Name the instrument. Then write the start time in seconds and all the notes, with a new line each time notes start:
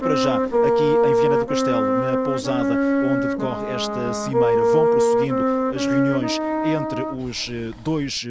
bassoon
0.00 C4
0.51 A#3
1.46 C4
2.42 C#4
3.37 G#3
4.32 A#3
5.27 C4
5.74 C#4
6.21 D#4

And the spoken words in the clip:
para já, aqui em Viana do Castelo, na pousada onde decorre esta cimeira, vão prosseguindo as reuniões entre os eh, dois